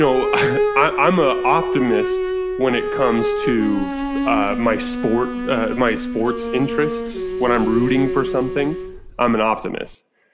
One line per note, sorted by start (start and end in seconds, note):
0.00 0.87 G#4
0.87 2.66 F#4
2.68 3.57 G#4
3.57 4.47 C#4
4.47 6.25 B3
6.25 7.14 A#3
7.14 8.93 F#3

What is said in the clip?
know, I, am an optimist when it comes to uh, my sport, uh, my sports interests. When I'm rooting for something, I'm an optimist.